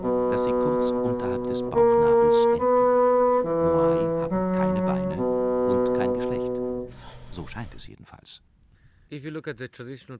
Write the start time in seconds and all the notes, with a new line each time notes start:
0.00 B2
1.73 A#3
2.58 B3
3.43 E3
4.29 F#3
5.15 B2